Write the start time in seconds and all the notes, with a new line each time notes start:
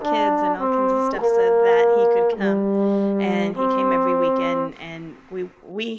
0.00 D4
0.58 C4
1.20 A#3
2.37 G3
3.53 C4